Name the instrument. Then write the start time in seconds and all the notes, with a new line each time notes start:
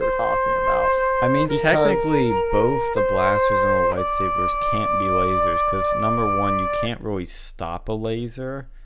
flute
0.00 C5
1.48 A#4
2.95 C5
3.95 D5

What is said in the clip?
were talking about. I mean, Because- technically, both the blasters and the lightsabers can't be lasers because number one, you can't really stop a laser.